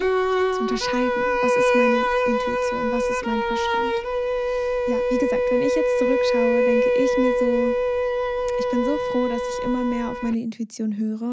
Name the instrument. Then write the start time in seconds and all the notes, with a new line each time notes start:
violin
0.00 F#4
0.80 B4
3.22 A#4
4.04 B4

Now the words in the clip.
zu unterscheiden, was ist meine Intuition, was ist mein Verstand. Ja, wie gesagt, wenn ich jetzt zurückschaue, denke ich mir so, ich bin so froh, dass ich immer mehr auf meine Intuition höre.